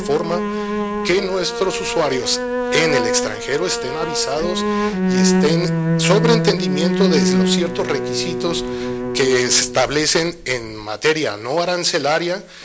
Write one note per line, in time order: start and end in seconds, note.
0.00 1.09 G#3
1.13 2.21 A#3
2.21 3.28 B3
3.28 4.37 A#3
4.41 4.92 G#3
4.92 5.46 F#3
5.47 6.56 E3
6.56 7.65 F#3
7.65 9.83 B2